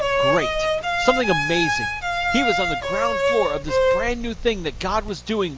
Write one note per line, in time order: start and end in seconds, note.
0.00 0.39 C#5
0.39 0.79 D#5
0.82 1.22 F5
1.22 2.01 G#5
2.01 2.81 F5
2.81 3.63 C#5
3.68 4.09 C5